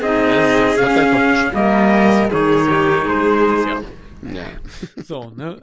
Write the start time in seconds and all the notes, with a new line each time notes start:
0.00 C4 D#4 G#4 D#5
0.76 C#4 F5
1.51 G3 A#3 A#4 D#5
2.29 D#3 D#4 G#4 C#5
2.68 G4
3.04 G#3 G#4 C5